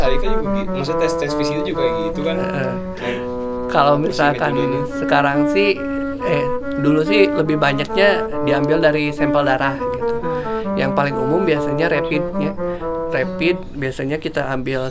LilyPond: \new Staff \with { instrumentName = "bassoon" } { \time 4/4 \tempo 4 = 141 b8 a8 g8 fis8 e4 d4 | e4 fis2 b,4~ | b,2~ b,8 b4 cis'8~ | cis'8 d'4 cis'4 b4 cis'8~ |
cis'8 d'4 gis4 a4 d8~ | d4. d'4 cis'8 b8 ais8 | b8 a8 g4 a4 d4 | e8 f8 g8 f8 e4 fis4 | }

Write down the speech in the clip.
HIV juga gitu maksudnya tes tes fisik itu juga kayak gitu kan Heeh. Nah, Kalau sih misalkan metodenya? sekarang sih eh dulu sih lebih banyaknya diambil dari sampel darah gitu. Nah, Yang paling umum biasanya rapidnya. Rapid biasanya kita ambil